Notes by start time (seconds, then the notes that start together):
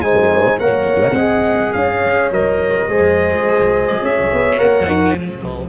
0.00 G#3 D#4 C5 G#5
0.58 A#3 A#4 C#5 F#5
1.11 C4 D#5
1.18 G#4
1.72 C#4 C#5 F5
2.30 F#3 A#4 D#5
2.88 G#3 G#4 C5
4.01 C#4 C#5 E5
4.32 B3
4.57 A#3 A#4 F#5
4.86 D#4 F#4 A#4